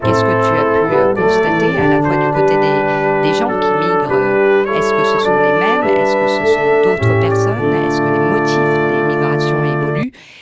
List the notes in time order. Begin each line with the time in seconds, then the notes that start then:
0.00 A2 C4 E4 A4
0.58 A3
0.88 G3 B3
1.14 F#3 A3 A4 D5
1.46 E3
1.72 D3 D4 G4
2.04 F#4 C5
2.33 G3 G4 B4
3.48 F#3 A4
4.09 G3 G4 B4
4.65 E4 A4 C#5
5.22 F#3 D4 D5
5.82 G3 B4 E5
6.40 A3 A4
6.97 A2 C#4 G4
7.30 D5
7.55 D3 A3 F4